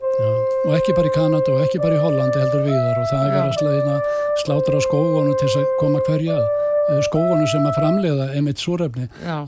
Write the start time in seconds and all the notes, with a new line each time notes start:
0.00 C5
1.78 D5
2.67 E5
3.56 D5
4.46 C5
6.26 D5
7.14 E5